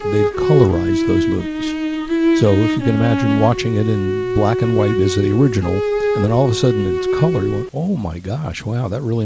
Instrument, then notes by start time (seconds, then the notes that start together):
viola
0.00 G#4
0.34 F#4
0.71 E4
1.38 D#4
2.08 E4
2.45 D#4
2.80 C#4
3.50 F#4
5.62 G#4
6.27 F#4